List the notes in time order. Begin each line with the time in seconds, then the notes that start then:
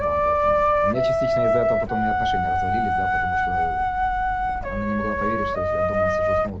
0.00 D5
0.93 E5
1.87 F#5
4.63 C#5
5.54 D#5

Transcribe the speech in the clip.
там, поэтому у меня частично из-за этого потом и отношения развалились, да, потому что она не могла поверить, что если я дома сижу снова